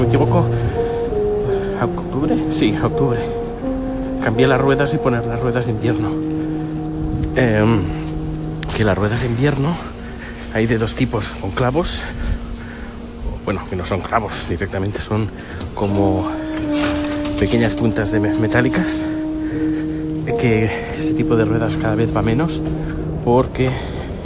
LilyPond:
\new Staff \with { instrumentName = "tuba" } { \time 4/4 \tempo 4 = 83 ais,4 ais8 gis8 g8 f8 dis4 | ais4 c'4 ais2 | dis1 | ais1~ |
ais1~ | ais2 dis'4 d'4~ | d'4 dis'2 dis4 | ais4 dis2. | }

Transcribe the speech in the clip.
me equivoco. ¿Octubre? Sí, octubre. Cambiar las ruedas y poner las ruedas de invierno. Eh, que las ruedas de invierno hay de dos tipos, con clavos, bueno, que no son clavos directamente, son como pequeñas puntas de metálicas, que ese tipo de ruedas cada vez va menos porque